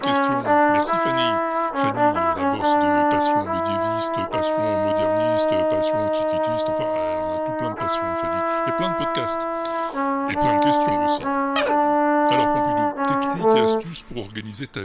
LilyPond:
\new Staff \with { instrumentName = "trombone" } { \time 4/4 \tempo 4 = 139 cis'4 d'4 e'2 | cis'8 d'8 e'8 cis'8 d'2 | e'2 dis'2~ | dis'1~ |
dis'2 e'2~ | e'2. cis'4 | d'2 cis'4 d'4~ | d'2 cis'4 a4 | }